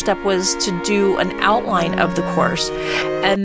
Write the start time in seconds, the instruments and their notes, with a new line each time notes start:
0.00 cello A#3, viola C#4, violin F4 A#4
1.25 cello G#3
1.67 cello F#3, violin A#4 C#5
2.12 cello F3
2.54 cello D#3, viola F#4, violin D#5
2.98 violin C5